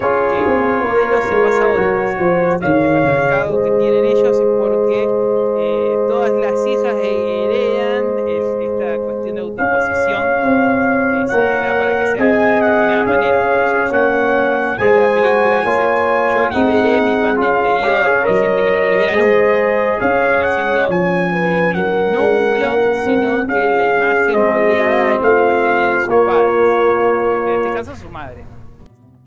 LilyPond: <<
  \new Staff \with { instrumentName = "trumpet" } { \time 4/4 \tempo 4 = 69 cis''2. f''4 | dis''1~ | dis''2. f''4~ | f''4 fis''4 gis''8 fis''8 f''4 |
fis''4 gis''2 fis''4 | f''4 dis''2 f''8 fis''8 | gis''4 fis''2 f''4 | dis''4 f''4 cis''2 | }
  \new Staff \with { instrumentName = "horn" } { \time 4/4 gis'4 ais'4. c''8 cis''4 | c''1~ | c''2. cis''4~ | cis''2 dis''4 cis''4~ |
cis''4 c''4 cis''4 gis'4~ | gis'8 cis''4. c''4 cis''4~ | cis''8 b'8 ais'2 gis'4~ | gis'8 fis'8 f'2. | }
  \new Staff \with { instrumentName = "trombone" } { \time 4/4 f'2 fis'4 gis'4~ | gis'1~ | gis'1~ | gis'4 ais'4 gis'2 |
cis'4 gis'8 fis'8 f'4 dis'4 | f'8 g'16 gis'16 ais'4 gis'2 | cis'1 | c'2 ais2 | }
  \new Staff \with { instrumentName = "tuba" } { \time 4/4 cis'8 c'8 ais8 gis8 fis8 f8 dis8 cis8 | gis1~ | gis2. cis'4 | c'4 ais4 c'4 cis'4 |
ais4 gis4 ais4 c'4 | cis'4 fis4 gis4 cis'4 | f4 fis8 gis8 ais8 c'8 cis'4 | gis4 a4 ais2 | }
>>